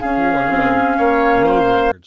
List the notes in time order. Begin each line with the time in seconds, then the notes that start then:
0.00 C#4 G#4 F5
0.49 C4
0.97 A#3 C#5
1.46 C5